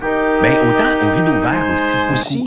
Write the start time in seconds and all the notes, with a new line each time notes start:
0.00 D#3 D#4 G4 D#5
1.51 G#3 C5 G#5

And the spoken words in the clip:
Bien, autant au rideau vert aussi, beaucoup. Aussi?